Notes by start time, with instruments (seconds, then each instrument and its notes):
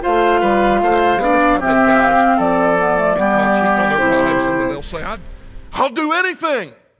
0.00 bassoon A3, clarinet F4, oboe C5, flute F5
0.40 bassoon G3, oboe B4
0.82 bassoon A3, oboe C5
1.17 bassoon B3, clarinet D4, oboe D5
1.59 bassoon C4, clarinet C4, oboe G4, flute E5
2.00 flute F5
2.37 bassoon F3, oboe A4, flute D5
2.78 clarinet B3
2.97 clarinet A3
3.16 bassoon G3, clarinet B3, oboe G4
3.96 bassoon C3, clarinet E4, flute C5